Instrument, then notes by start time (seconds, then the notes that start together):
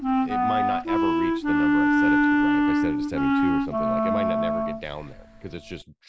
clarinet
0.00 C4
0.26 B3
0.84 E4
1.41 D4
3.11 C#4
3.68 A3